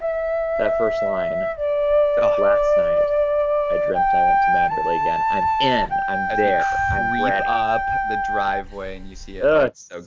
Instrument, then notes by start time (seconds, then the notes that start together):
flute
0.00 E5
1.56 D5
3.93 G5
4.68 A5
5.89 G5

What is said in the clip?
That first line, Oh, last night, I dreamt I went to Manderley again. I'm in. I'm as there. I'm creep ready. up the driveway and you see it. Oh, it's it's so good.